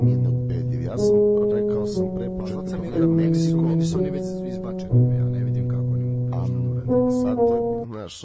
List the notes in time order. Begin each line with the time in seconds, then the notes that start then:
0.00 B2
0.96 G#3
1.93 F#3
2.94 E3
3.93 F#3
4.91 B2
6.88 B3
7.35 A#3